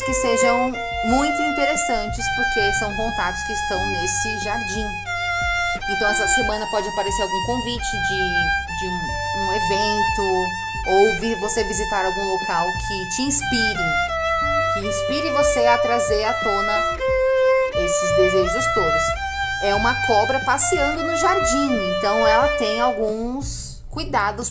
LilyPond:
\new Staff \with { instrumentName = "violin" } { \time 4/4 \tempo 4 = 83 c''4 f''2 g''4 | gis''2. f''4 | g''4 ais''4.~ ais''16 g''4~ g''16 | a''2. g''8 a''8~ |
a''2~ a''8 g''8 f''8 e''8~ | e''8 d''2 e''4 c''8~ | c''8 d''4 e''4 g''4.~ | g''8 f''8 e''4 d''2 | }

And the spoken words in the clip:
que sejam muito interessantes, porque são contatos que estão nesse jardim. Então, essa semana pode aparecer algum convite de, de um, um evento, ou você visitar algum local que te inspire, que inspire você a trazer à tona esses desejos todos. É uma cobra passeando no jardim, então ela tem alguns cuidados